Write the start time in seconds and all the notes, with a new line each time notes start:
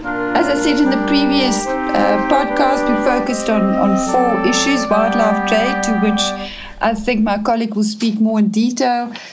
0.00 A#2 D4 F4 A#4
0.82 G3 G4
1.64 C4 D#4 C5
2.44 B3 D4 D5
3.24 C4 D#5
4.05 F#3 A4 D5
4.87 G3 B3 G4